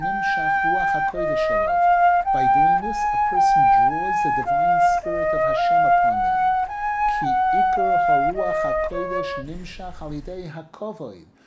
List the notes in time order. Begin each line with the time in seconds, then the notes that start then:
0.00 G5
1.13 D#5
1.67 F5
2.24 G5
2.80 G#5
3.35 G5
3.88 G#5
4.45 F5
5.03 D#5
5.56 F5
6.10 F#5
6.68 G#5
7.23 F#5
7.77 F5
8.34 D#5
8.91 C#5